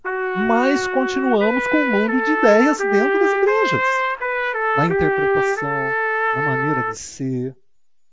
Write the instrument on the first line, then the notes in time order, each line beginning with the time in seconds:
trumpet
0.04 F#4
1.40 B4
2.08 A4
2.79 G4
3.46 C5
4.20 B4
4.53 A4
4.89 G4
5.56 A4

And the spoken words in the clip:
mas continuamos com o um mundo de ideias dentro das igrejas, na interpretação, na maneira de ser,